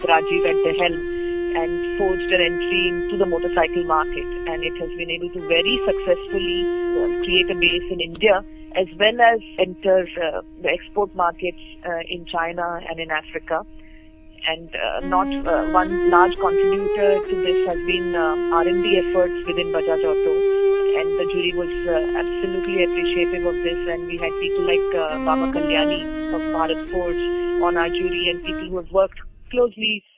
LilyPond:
\new Staff \with { instrumentName = "viola" } { \time 4/4 \tempo 4 = 67 g'4 f'2.~ | f'2 g'4 f'4~ | f'4 dis'2.~ | dis'1~ |
dis'8. cis'8 dis'8 f'8 g'8 gis'8 fis'8 f'16~ | f'4.~ f'16 g'2~ g'16 | f'2. g'4 | c'8 d'8 dis'4 f'4.~ f'16 dis'16 | }